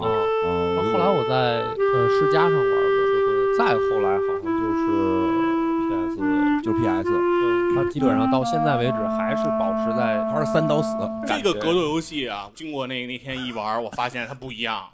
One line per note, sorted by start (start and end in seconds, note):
0.00 1.76 A4
1.76 4.41 G4
4.42 6.16 E4
6.16 6.61 D4
6.62 7.02 E4
7.02 7.91 F4
7.96 8.38 C4
8.38 8.82 A#3
8.82 11.46 A3